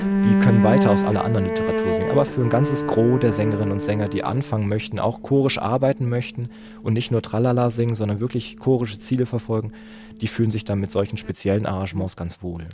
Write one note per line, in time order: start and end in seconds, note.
0.00 1.13 G3
1.14 2.27 A3
2.27 4.53 D3
4.53 11.31 A3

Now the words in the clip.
die können weiter aus aller anderen Literatur singen. Aber für ein ganzes Gros der Sängerinnen und Sänger, die anfangen möchten, auch chorisch arbeiten möchten und nicht nur Tralala singen, sondern wirklich chorische Ziele verfolgen, die fühlen sich dann mit solchen speziellen Arrangements ganz wohl.